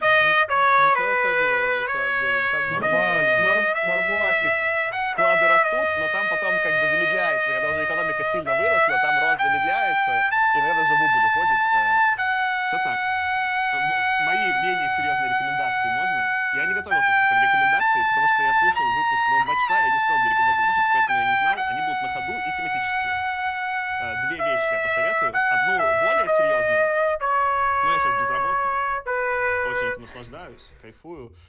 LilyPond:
\new Staff \with { instrumentName = "trumpet" } { \time 4/4 \tempo 4 = 64 dis''8 cis''8 b'4 cis''4 dis''4 | e''4~ e''16 fis''16 e''8 dis''2~ | dis''4 e''8 fis''8 g''4 a''4~ | a''4 fis''2.~ |
fis''2 g''4 a''4 | ais''8. b''16 a''4. g''8 fis''4~ | fis''2 e''4 fis''8 e''8 | dis''4 cis''2 b'4 | }